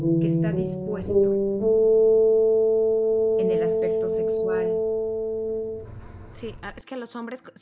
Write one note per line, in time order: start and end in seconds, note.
0.00 0.50 E3
0.50 1.03 F#3
1.07 1.60 G3
1.60 5.81 A3